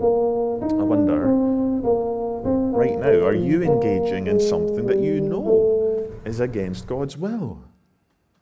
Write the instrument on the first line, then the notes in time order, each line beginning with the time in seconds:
tuba
0.00 A#3
0.61 D#4
0.90 D4
1.22 C4
1.83 A#3
2.44 C4
2.72 A#3
3.03 A3
3.33 F3
3.64 A#3
4.25 G#3
4.84 G3
5.45 A3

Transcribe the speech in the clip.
I wonder, right now, are you engaging in something that you know is against God's will?